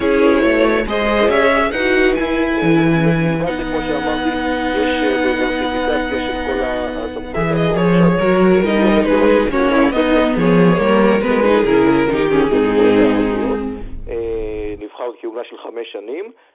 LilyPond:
<<
  \new Staff \with { instrumentName = "violin" } { \time 4/4 \tempo 4 = 139 cis''2 dis''4 e''4 | fis''4 gis''2. | fis''1~ | fis''1~ |
fis''4 e''8 dis''8 cis''2 | dis''4 b'4 cis''4 dis''4 | cis''2 b'4 ais'4~ | ais'8 gis'2.~ gis'8 | }
  \new Staff \with { instrumentName = "violin" } { \time 4/4 gis'4 cis''4 c''4 cis''4 | b'1~ | b'1~ | b'1~ |
b'2. ais'4~ | ais'4 gis'4 fis'8 e'8 dis'4 | gis'4 ais'4. gis'4. | g'4 dis'2. | }
  \new Staff \with { instrumentName = "viola" } { \time 4/4 e'2 gis'2 | fis'4 e'2. | dis'1~ | dis'1~ |
dis'4 gis'2 fis'4 | dis'2 cis'4 b4~ | b4 ais4 b8 dis'8 e'4 | dis'8 cis'8 c'2. | }
  \new Staff \with { instrumentName = "cello" } { \time 4/4 cis'4 a4 gis4 cis'4 | dis'4 e'4 e2 | b1~ | b1~ |
b4 e4 f4 fis4 | g4 gis4 ais4 b4 | f4 g4 gis4 cis4 | dis4 gis,2. | }
>>